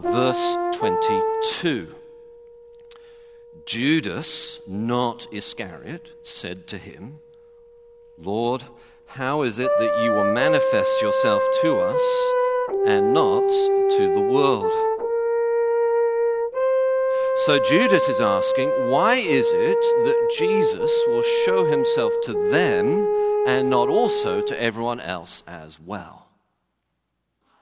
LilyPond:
\new Staff \with { instrumentName = "horn" } { \time 4/4 \tempo 4 = 78 f'4 a'4 ais'2~ | ais'1~ | ais'1~ | ais'8 d''4 c''2 b'8~ |
b'8 g'2~ g'8 a'8 ais'8~ | ais'4. c''2~ c''8~ | c''4 ais'4. a'8 ais'4~ | ais'4 gis'2. | }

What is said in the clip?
Verse 22. Judas, not Iscariot, said to him, Lord, how is it that you will manifest yourself to us and not to the world? So Judas is asking, why is it that Jesus will show himself to them and not also to everyone else as well?